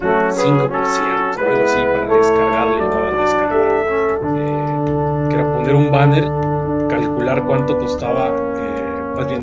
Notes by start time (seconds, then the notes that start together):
0.00 F#3 A3 C#4 F#4
0.36 B3 G#4
0.68 C#4 F#4 A4
1.36 G#3 B3 E4 B4
2.07 A3 C#5
2.78 F#3 F#4 D5
3.16 D4
3.49 A3 G4 E5
3.81 C#4 A4
4.19 D3 D4 F#5
6.63 D4
7.30 B3 B4
8.01 A#3 C#4 C#5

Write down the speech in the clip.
5%, algo así, para descargar, le llamaban descargar. Eh, que era poner un banner, calcular cuánto costaba, eh, más bien